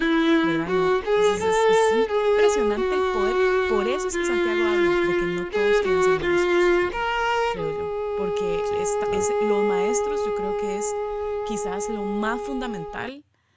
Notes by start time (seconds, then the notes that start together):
0.00 E4
0.67 F#4
1.05 G#4
1.39 A4
2.08 G#4
2.76 F#4
4.12 F4
5.52 G#4
5.84 F#4
6.22 F4
6.92 A#4
7.56 G#4